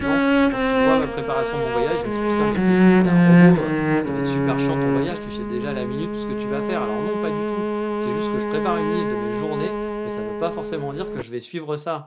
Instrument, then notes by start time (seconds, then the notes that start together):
cello
0.00 C#4
0.51 C4
1.04 A#3
2.04 G#3
2.56 F#3
3.05 F3
3.56 D#3
4.04 C#3
5.08 G#3